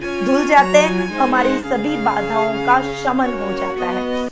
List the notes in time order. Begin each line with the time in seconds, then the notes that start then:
0.00 C#4 F4 C#5 G#5
0.54 F#3 F#4 A#5
0.80 F4 G#5
1.08 G#3 D#4 C5
1.34 F#5
1.62 C#3 C#4 G#4 F5
3.22 A#3 F#4 C#5
3.77 B3 D#5